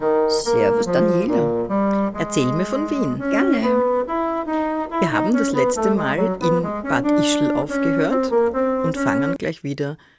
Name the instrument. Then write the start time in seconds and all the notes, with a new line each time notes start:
bassoon
0.00 D#3
0.44 A#3
0.85 F3
1.27 A#2
1.68 G3
2.13 G#3
3.18 C#4
3.61 B3
4.07 E4
4.45 D#4
4.91 E4
5.11 D#4
5.32 C#4
5.52 B3
5.75 A3
5.95 G#3
6.15 F#3
6.40 B3
6.62 G#3
6.83 C#4
7.02 D4
7.68 C#4
8.09 C4
8.30 A#3
8.52 C4
8.93 C#4